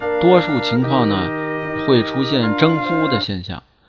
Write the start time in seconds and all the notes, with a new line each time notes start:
0.00 A#3 D4 A#4 F5
0.81 D#3 G4 D#5
1.64 D#4
2.41 D4 F4 F5
2.82 C5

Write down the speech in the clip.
多数情况呢会出现征夫的现象，